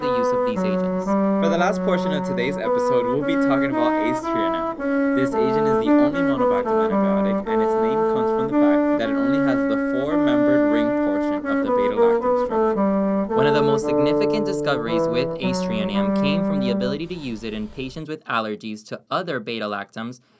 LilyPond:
\new Staff \with { instrumentName = "bassoon" } { \time 4/4 \tempo 4 = 113 b4 fis4 g4 fis4~ | fis4 b4 cis'4 dis'4 | e'4 cis'4 a4 d'8 cis'8 | b8 a8 g4 a2 |
d'4 cis'2 d'4~ | d'4. cis'8 b8 ais8 b8 a8 | g4 a4 d2 | e4 fis4 g2 | }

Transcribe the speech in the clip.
the use of these agents. For the last portion of today's episode, we'll be talking about aztreonam. This agent is the only monobactam antibiotic, and its name comes from the fact that it only has the four membered ring portion of the beta lactam structure. One of the most significant discoveries with aztreonam came from the ability to use it in patients with allergies to other beta lactams